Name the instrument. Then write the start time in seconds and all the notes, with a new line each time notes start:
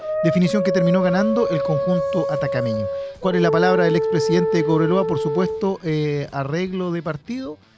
horn
0.00 D#5
0.42 C#5
3.21 B4
3.30 A4